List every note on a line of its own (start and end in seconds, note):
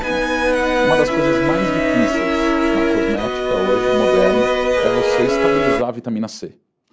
0.00 1.07 B3
0.00 1.06 D#4
0.00 2.11 B4
0.00 0.53 G#5
0.53 1.05 F#5
1.07 3.18 C#4
1.07 1.60 E4
1.07 3.17 E5
1.60 2.12 D#4
2.12 3.17 E4
2.12 3.17 A#4
3.17 4.75 B3
3.17 4.75 F#4
3.17 5.80 B4
3.17 5.27 D#5
4.75 5.26 A#3
4.75 5.80 G#4
5.26 5.78 C#4
5.26 5.80 E5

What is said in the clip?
Né? uma das coisas mais difíceis na cosmética hoje, moderna, é você estabilizar a vitamina C.